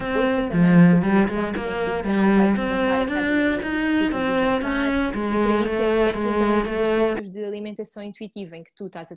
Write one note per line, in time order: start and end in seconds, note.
0.00 0.50 C4
0.52 1.02 F3
1.02 1.28 G3
1.28 1.54 G#3
1.56 2.04 A#3
2.04 2.55 G3
2.56 3.07 C4
3.07 3.59 D4
3.62 4.11 D#4
4.11 4.61 C4
4.61 5.13 C#4
5.14 5.65 G#3
5.65 6.14 A3
6.14 6.65 G#3
6.65 7.16 A3